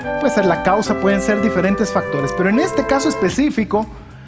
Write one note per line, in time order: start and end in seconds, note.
0.00 0.82 B3
0.00 0.84 D4
0.00 0.85 D5
0.00 0.86 G5
0.84 1.66 C4
0.84 2.08 G4
0.84 1.66 C5
0.84 1.65 E5
1.65 2.48 G3
1.65 2.48 B4
1.65 2.48 D5
2.09 2.49 F4
2.48 3.30 A3
2.48 3.30 E4
2.48 3.30 A4
2.48 3.30 C5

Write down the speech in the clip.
Puede ser la causa, pueden ser diferentes factores, pero en este caso específico